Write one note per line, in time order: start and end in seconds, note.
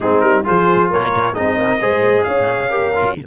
0.00 0.21 G#3
0.00 0.44 C4
0.00 0.45 D#4
0.00 0.20 G#4
0.20 0.44 G3
0.20 0.43 A#4
0.44 0.91 F3
0.44 1.34 F4
0.44 0.89 G#4
0.44 0.91 C5
0.89 1.36 A#3
0.89 1.33 A#4
0.89 1.34 C#5
1.33 1.80 C4
1.33 1.79 D#4
1.33 1.56 G#4
1.33 2.23 D#5
1.57 1.80 A#4
1.80 2.25 G#3
1.80 2.70 G#4
1.80 2.25 C5
2.23 3.14 C#4
2.23 2.70 C#5
2.23 3.13 F5
2.70 2.92 G4
2.70 3.14 A#4
2.95 3.14 F4